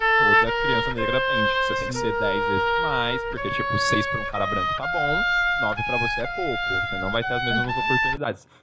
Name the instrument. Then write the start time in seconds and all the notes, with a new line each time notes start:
oboe
0.00 A4
0.45 A#4
0.96 C5
1.94 A#4
3.36 C#5
4.33 D#5
4.82 F5
5.76 G#5
6.23 F5
7.21 F#5
7.67 A5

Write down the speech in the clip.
toda criança negra aprende, que você tem que ser 10 vezes mais, porque, tipo, 6 pra um cara branco tá bom, 9 pra você é pouco, você não vai ter as mesmas Uhum. oportunidades.